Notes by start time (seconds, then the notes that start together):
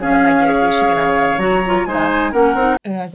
0.00 C#4 G#4 F5
0.44 G#4 C#5
0.95 C#3
1.37 F#3 F#4 A#5
1.65 F4
1.85 G#3 D#4 C5 G#5
2.31 A#3 C#4 A#4 F#5
2.54 C4 D#4